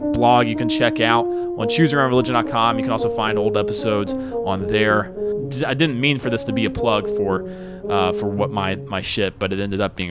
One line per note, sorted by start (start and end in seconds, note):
0.00 0.54 D4
0.55 1.08 D#4
1.08 1.59 F4
1.59 2.13 A#3
2.16 2.43 D#4
2.44 2.68 C#4
2.68 2.95 C4
2.98 3.25 A#3
3.26 3.78 G#3
3.78 4.05 C#4
4.06 4.31 C4
4.31 4.58 A#3
4.60 4.87 G#3
4.88 5.15 F#3
5.15 5.41 G#3
5.41 6.22 C#3
6.23 6.47 C#4
6.47 6.74 C4
6.76 7.00 A#3
7.00 7.28 G#3
7.28 7.82 F#3
7.82 8.36 G#3
8.36 8.90 C#3